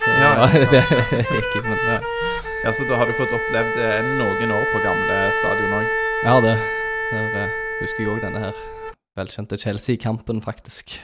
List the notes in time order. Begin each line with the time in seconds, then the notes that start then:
0.00 A4
0.38 B4
1.23 C5
1.41 B4
1.63 A4
2.00 A#4
2.43 A4